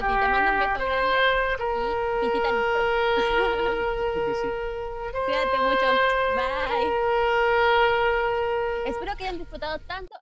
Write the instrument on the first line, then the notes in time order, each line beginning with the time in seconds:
oboe
0.00 G4
0.79 C5
1.59 A#4
5.13 C5
6.69 A#4